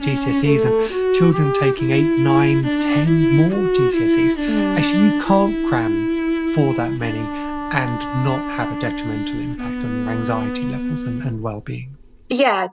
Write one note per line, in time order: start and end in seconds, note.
0.00 0.43 C#4
0.44 0.87 A3
0.90 1.32 F#4
1.32 1.75 G4
1.78 2.63 E4
2.63 3.06 D4
3.06 3.49 E4
3.51 3.93 F#4
3.93 4.36 E4
4.36 5.23 D4
5.25 6.99 E4
7.00 9.58 D4
9.58 11.32 B3